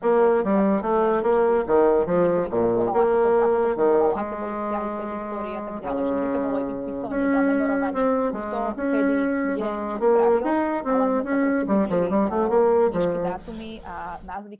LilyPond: \new Staff \with { instrumentName = "bassoon" } { \time 4/4 \tempo 4 = 144 ais4 g4 a4 ais4 | dis4 f4 ais,4 ais4~ | ais4 dis4 gis2~ | gis2 cis2~ |
cis4 cis'2 c'4 | gis4 cis'2 gis4 | ais4 dis'4 c'4 cis'4 | g8 f8 g8 a8 ais4 f4 | }